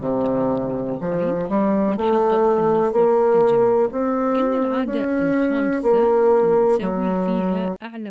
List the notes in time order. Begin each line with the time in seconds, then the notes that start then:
0.00 C3
1.00 F3
1.48 G3
1.96 A3
2.92 A#3
3.91 C4
4.86 C#4
5.82 A#3
6.80 F#3